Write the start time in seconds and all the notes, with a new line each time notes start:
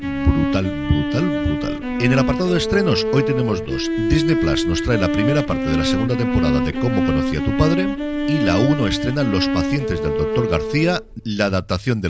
0.00 C#4
0.62 D4
1.81 B3
2.46 A3
3.69 E4
4.90 D4
5.47 C4
6.10 B3
6.73 C4
7.37 C#4
7.97 D4
9.18 C#4
9.79 A3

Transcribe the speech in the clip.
brutal, brutal, brutal. En el apartado de estrenos, hoy tenemos dos. Disney Plus nos trae la primera parte de la segunda temporada de Cómo conocí a tu padre, y la 1 estrena Los pacientes del Dr. García, la adaptación de